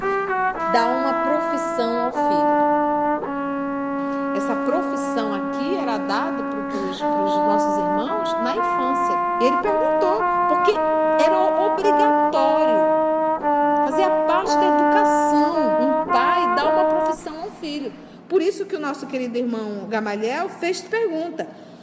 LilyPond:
\new Staff \with { instrumentName = "trombone" } { \time 4/4 \tempo 4 = 112 g'8 fis'8 e'2. | d'2 cis'2~ | cis'1~ | cis'4 d'2 e'4 |
f'2 dis'4 f'4 | dis'2 d'4 dis'4~ | dis'4 d'4 dis'4 d'4~ | d'4 dis'4 f'4 dis'4 | }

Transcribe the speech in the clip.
dar uma profissão ao filho. Essa profissão aqui era dada para os nossos irmãos na infância. E ele perguntou, porque era obrigatório Fazia parte da educação. Um pai dá uma profissão ao filho. Por isso que o nosso querido irmão Gamaliel fez pergunta: